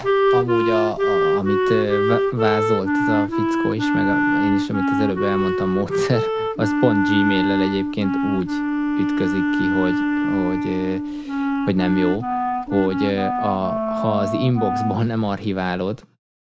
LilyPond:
\new Staff \with { instrumentName = "clarinet" } { \time 4/4 \tempo 4 = 128 g'4 f'4 g'4 fis'4 | g'4 a'4 d'4 e'4 | d'2 cis'4 fis'4~ | fis'8 g'8 a'4 d'2~ |
d'4 cis'4 d'2~ | d'1 | cis'4 d'4 b4 d'8 cis'8 | b4 a2 b4 | }